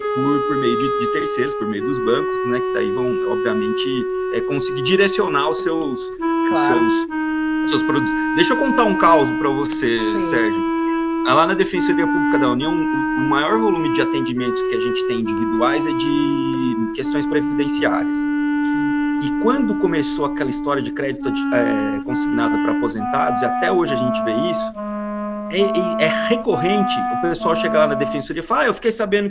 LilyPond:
\new Staff \with { instrumentName = "clarinet" } { \time 4/4 \tempo 4 = 68 gis'2 fis'2~ | fis'2. e'4 | dis'2.~ dis'16 e'8.~ | e'4~ e'16 d'4 dis'4 e'8.~ |
e'16 fis'4 e'2 d'8.~ | d'1 | cis'4 d'4 b4 a4 | gis4 a4 b4 a4 | }